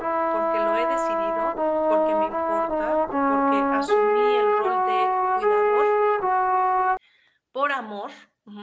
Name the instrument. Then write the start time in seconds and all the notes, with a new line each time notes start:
trombone
0.00 E4
1.56 D#4
2.30 E4
2.69 D#4
3.11 C#4
3.87 G#4
4.64 F#4
5.42 G#4
6.21 F#4